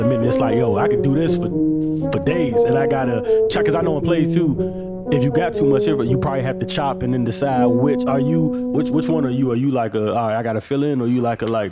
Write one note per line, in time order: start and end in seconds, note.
0.00 0.25 C#4
0.26 0.49 C4
0.49 0.74 A#3
0.74 0.96 G#3
0.96 1.21 F#3
1.26 1.50 F3
1.50 2.01 D#3
2.01 2.26 C#4
2.26 2.51 B3
2.52 3.00 A#3
3.00 3.25 B3
3.25 3.50 A3
3.53 3.78 G#3
3.80 4.01 F#3
4.01 4.51 E3
4.57 5.06 F#3
5.06 5.30 B3
5.30 5.53 A#3
5.53 6.03 G#3
6.06 7.55 F#3
7.55 9.56 B3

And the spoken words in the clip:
a minute. It's like, yo, I could do this for for days, and I gotta check because I know in plays too. If you got too much of it, you probably have to chop and then decide which are you, which which one are you? Are you like a all right, I gotta fill in, or you like a like